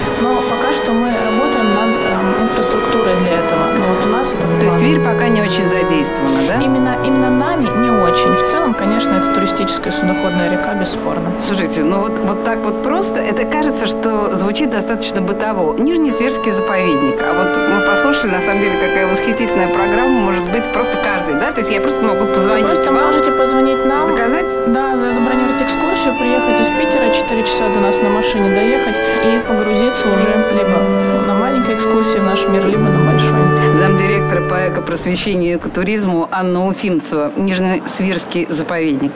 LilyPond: <<
  \new Staff \with { instrumentName = "oboe" } { \time 4/4 \tempo 4 = 55 dis''4 fis''4 dis''4 e''8 dis''8 | cis''2 b'4 d''4 | e''4 fis''4 e''2~ | e''2.~ e''8. f''16~ |
f''8. g''4 a''4 g''8. f''16 e''16~ | e''2. a''4~ | a''2 g''4 fis''4 | e''2 d''2 | }
  \new Staff \with { instrumentName = "violin" } { \time 4/4 b'4 cis''4 b'2~ | b'4 ais'4 fis'4 b'4~ | b'8 a'2.~ a'8~ | a'2~ a'8. cis''4 d''16~ |
d''8. c''2 d''4 c''16~ | c''2. e''4 | d''8 c''8 b'4. cis''8 d''4~ | d''4 cis''4 a'2 | }
  \new Staff \with { instrumentName = "horn" } { \time 4/4 gis'4 fis'2 e'8 fis'8 | gis'4 fis'8 e'8 d'4 fis'4 | e'4 d'4 cis'2~ | cis'2~ cis'8. a'4~ a'16~ |
a'8. g'4 f'4 d'4 g'16~ | g'2.~ g'8 e'8 | f'8 e'8 fis'4 g'8 a'8 b'4~ | b'4 a'8 g'8 fis'2 | }
  \new Staff \with { instrumentName = "double bass" } { \time 4/4 gis4 ais4 b8 ais8 gis8 fis8 | e4 fis4 b,4 b4 | cis'4 d'4 a2~ | a2.~ a8. d'16~ |
d'8. e'4 f'4 b4 c'16~ | c'2. cis'4 | d'4 dis'4 e'4 b8 a8 | g4 a4 d2 | }
>>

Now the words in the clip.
Но пока что мы работаем над э, инфраструктурой для этого. Но вот у нас это в То есть Свирь пока не очень задействована, да? Именно, именно нами не очень. В целом, конечно, это туристическая судоходная река, бесспорно. Слушайте, ну вот, вот так вот просто, это кажется кажется, что звучит достаточно бытово. Нижний Сверский заповедник. А вот мы послушали, на самом деле, какая восхитительная программа может быть просто каждый, да? То есть я просто могу позвонить Вы просто вам, можете позвонить нам. Заказать? Да, забронировать экскурсию, приехать из Питера, 4 часа до нас на машине доехать и погрузиться уже либо на маленькой экскурсии в наш мир, либо на большой. Замдиректора по экопросвещению и экотуризму Анна Уфимцева, Нижний Свирский заповедник.